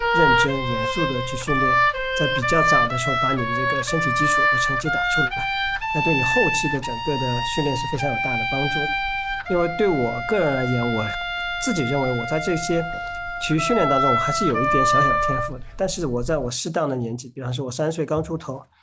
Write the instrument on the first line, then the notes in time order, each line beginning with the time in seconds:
oboe
0.00 A#4
0.47 C5
1.46 D5
1.93 C5
2.41 D5
2.89 E5
3.36 C#5
3.86 D5
4.85 F5
5.30 G5
5.80 A5
6.82 A#5
7.98 G5
9.45 F5
13.57 E5
14.53 D5